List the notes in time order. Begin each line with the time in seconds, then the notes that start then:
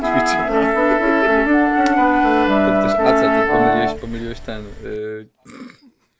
0.00 B3 E4 G#4 E5
0.47 A3 C#4 A4
0.74 B3 D4
0.98 C#4 E4
1.23 A3 C#4
1.44 D4 F#5
1.77 C#4
1.96 B3 B4
2.22 A3
2.47 G3 E5
2.96 A3 C#4 A4
3.44 D3 A3 F#5